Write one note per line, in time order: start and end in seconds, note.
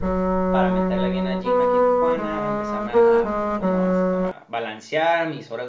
0.01 1.43 F#3
1.43 2.16 B3
2.16 2.88 G#3
2.92 3.23 A#3
3.23 3.59 G#3
3.61 4.31 F#3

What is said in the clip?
para meterle bien al gym aquí en Tijuana, empezarme a, como a, balancear mis horas